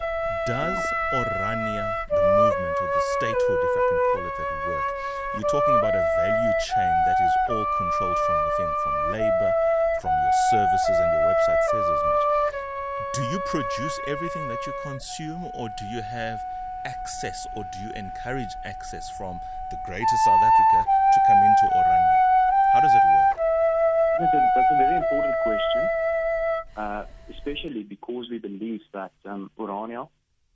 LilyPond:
\new Staff \with { instrumentName = "flute" } { \time 4/4 \tempo 4 = 72 e''2~ e''8 d''8 cis''4 | b'4 cis''4. d''8 e''4 | fis''4 d''2 e''4 | fis''4 e''4 d''4 cis''4~ |
cis''2 fis''2~ | fis''1 | a''4 g''4 fis''4 g''4 | e''4 fis''4 e''2 | }